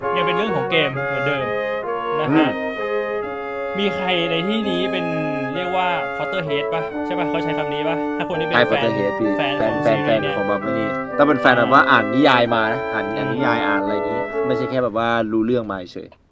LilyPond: <<
  \new Staff \with { instrumentName = "trumpet" } { \time 4/4 \tempo 4 = 130 cis''4. dis''8 f''4 dis''4 | cis''4 dis''2 f''4~ | f''2 gis''2 | f''2 e''8 fis''16 g''16 fis''4~ |
fis''2 g''4 ais''4 | a''2 g''4 e''4 | d''4 e''2 g''4~ | g''4 f''4 e''2 | }
  \new Staff \with { instrumentName = "horn" } { \time 4/4 gis'4 ais'8 c''8 cis''4 c''4 | ais'4 gis'8 ais'8 c''4 cis''4~ | cis''2 dis''2 | cis''2. a'4~ |
a'2 ais'8 c''8 d''4~ | d''4. c''8 b'4 c''4 | d''4 c''2 a'4~ | a'2 b'4 a'4 | }
  \new Staff \with { instrumentName = "trombone" } { \time 4/4 f'4 fis'4 gis'2 | f'4 dis'4 gis'2~ | gis'1~ | gis'2 e'4 d'4~ |
d'2. g'4~ | g'4 fis'4 g'2~ | g'2. e'4~ | e'4 d'2 cis'4 | }
  \new Staff \with { instrumentName = "tuba" } { \time 4/4 cis'4 fis4 cis4 gis4 | ais4 c'4 gis4 cis'4~ | cis'2 c'2 | cis'2 a4 d'4~ |
d'2 ais8 a8 g4 | d'4 d4 g4 c'4 | b4 c'2 cis'4~ | cis'4 d'4 gis4 a4 | }
>>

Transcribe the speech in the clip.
ยังเป็นเรื่องของเกมเหมือนเดิมนะอืฮะมมีใครในที่นี้เป็น เรียกว่าพอ t เตอร์เฮดปะใช่ปะเขาใช้คำนี้ปะถ้าคนที่เป็นไฮแฟฟอนเตอร์เฮดพี่แฟนแฟขนองแฟซีนรีแฟนส์เนี่ยของแบบไม่นี่ต้องเป็นแฟนอ่าแบบว่าอ่านนิยายมานะอ่านอ่านอืมนิยายอ่านอะไรอย่างนี้ ไม่ใช่แค่แบบว่ารู้เรื่องมาเฉย